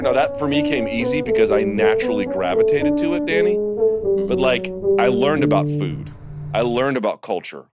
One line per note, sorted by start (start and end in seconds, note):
0.00 0.51 C#4
0.52 0.74 D4
0.74 0.99 C#4
1.00 1.25 B3
1.26 1.48 A3
1.48 1.73 G3
1.77 2.01 A3
2.01 2.26 B3
2.26 2.51 C#4
2.52 2.78 A3
2.79 3.29 D4
3.29 3.77 G#3
3.77 4.02 A3
4.03 4.29 G3
4.31 4.81 F#3
4.82 5.33 G3
5.35 5.85 D3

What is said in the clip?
Now that for me came easy because I naturally gravitated to it, Danny. Mm-hmm. But like I learned about food. I learned about culture.